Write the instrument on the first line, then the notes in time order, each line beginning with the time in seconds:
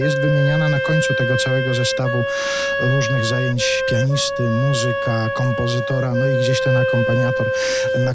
clarinet
0.00 C5
2.02 C#5
3.56 C5
4.08 C#5
6.10 C5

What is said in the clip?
jest wymieniana na końcu tego całego zestawu różnych zajęć pianisty, muzyka, kompozytora, no i gdzieś ten akompaniator na